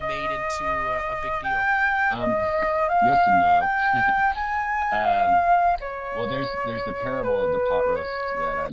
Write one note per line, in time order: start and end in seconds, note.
0.00 1.43 D#5
1.43 2.16 G5
2.18 2.88 D#5
2.88 3.60 F5
3.60 4.33 G5
4.34 5.04 G#5
5.04 5.76 F5
5.80 7.23 C#5
7.23 7.95 B4
7.95 8.67 C#5